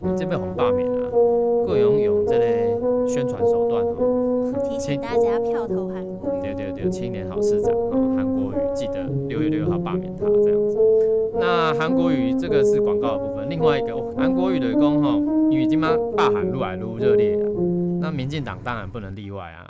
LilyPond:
\new Staff \with { instrumentName = "tuba" } { \time 4/4 \tempo 4 = 106 fis4 b4 ais4 gis4 | ais4 b4 ais4 b4 | cis'4 ais4 fis4 cis'4 | fis4 gis8 ais8 c'4 cis'4 |
cis8 dis8 f8 fis8 gis4 a4 | ais4 c'4 gis4 cis'4 | ais4 c'4 d'4 dis'4 | ais8 gis8 fis4 gis4 f4 | }